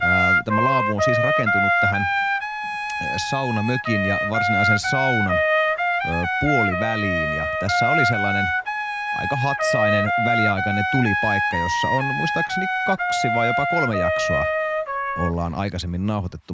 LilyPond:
\new Staff \with { instrumentName = "trumpet" } { \time 4/4 \tempo 4 = 125 f''4 c''4 dis''4 f''4 | g''4 gis''2. | dis''4 f''4 fis''4 dis''4 | f''8 g''16 gis''16 fis''8 f''8 dis''2 |
f''4 fis''4 gis''2 | dis''4 f''4 fis''4 gis''4 | ais''4 gis''4 fis''4 f''4~ | f''4 dis''2 cis''4 | }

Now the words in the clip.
Tämä laavu on siis rakentunut tähän saunamökin ja varsinaisen saunan puoliväliin. Ja tässä oli sellainen aika hatsainen väliaikainen tulipaikka, jossa on muistaakseni kaksi vai jopa kolme jaksoa ollaan aikaisemmin nauhoitettu.